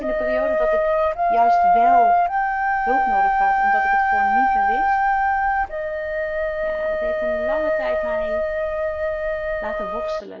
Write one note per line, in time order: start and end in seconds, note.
0.00 1.13 D#5
1.15 2.27 F5
2.27 5.67 G5
5.69 10.20 D#5